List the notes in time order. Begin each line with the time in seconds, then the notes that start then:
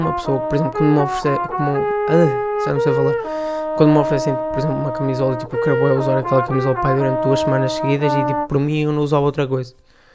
0.00 F4
0.25 D#4
0.74 G#4
0.97 F#4
1.24 F4
1.51 F#4
1.73 G#4
2.74 A#4
3.23 D#4
5.53 A#4
5.97 D#4
6.23 F4
6.50 G4
6.75 F4
6.98 D#4
7.99 D4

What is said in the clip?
uma pessoa que, por exemplo, quando me oferece. Como, ah, já não sei falar quando me oferecem, por exemplo, uma camisola, tipo, eu quero usar aquela camisola pai durante duas semanas seguidas e, tipo, por mim eu não usava outra coisa.